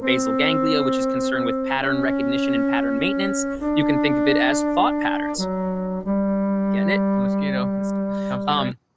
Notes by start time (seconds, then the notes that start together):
0.00 C4
1.80 C#4
3.59 D4
5.37 F#3
6.04 G3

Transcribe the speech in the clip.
basal ganglia, which is concerned with pattern recognition and pattern maintenance. You can think of it as thought patterns. Getting it? The mosquito. It Um,